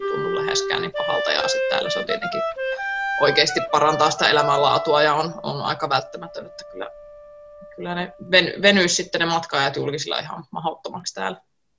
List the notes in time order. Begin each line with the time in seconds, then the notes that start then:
0.00 G4
0.93 D5
1.38 C5
1.83 D5
2.08 E5
2.20 F5
2.31 E5
2.56 C5
2.76 G5
3.47 F#5
3.56 E5
3.68 D5
4.16 E5
5.08 D5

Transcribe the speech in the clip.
tunnu läheskään niin pahalta. Ja sitten täällä se on tietenkin oikeasti parantaa sitä elämänlaatua ja on, on aika välttämätön, että kyllä, kyllä ne ven, venyisi sitten ne matkaajat julkisilla ihan mahdottomaksi täällä.